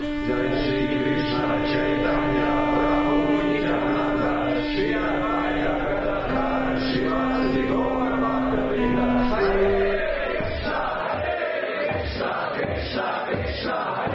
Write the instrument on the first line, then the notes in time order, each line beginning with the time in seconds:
viola
0.00 D4
6.26 C4
8.75 B3
9.36 G3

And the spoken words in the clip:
जय श्री कृष्ण चैतन्य प्रभु नित्यानन्द